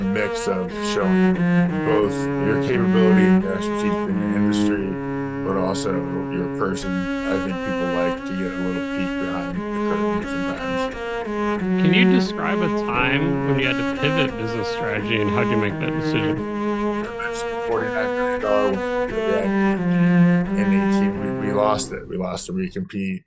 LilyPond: \new Staff \with { instrumentName = "cello" } { \time 4/4 \tempo 4 = 88 ais4 gis8 fis8 f8 dis8 cis4 | fis4 gis4 gis,4 cis4~ | cis2 cis'4 c'4 | cis'2 gis4 cis'8 c'8 |
ais8 gis8 fis4 gis4 cis4 | cis'8 c'8 ais4 gis4 dis4 | gis4 ais4 b4 c'8 b8 | a8 g8 f4 g4 c4 | }